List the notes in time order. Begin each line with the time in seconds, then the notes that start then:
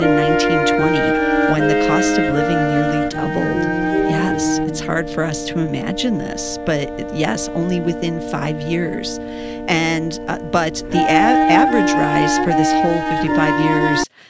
0.00 D4 F4 A#4 F5
0.78 D#4 G5
1.17 D4
1.56 G#3 D#4 C5 F5
2.34 A#3 D4 A#4
3.11 D#3 D#4 G5
3.52 F3
3.90 G3
4.31 D#3
4.66 A#3 D4 F5
10.91 D#4 G5
11.67 D4 F4 G#5
12.46 D#4 G5
12.86 G#5
13.25 D4 F4 A#5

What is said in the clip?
and 1920 when the cost of living nearly doubled. Yes, it's hard for us to imagine this, but yes, only within five years. And, uh, but the a- average rise for this whole 55 years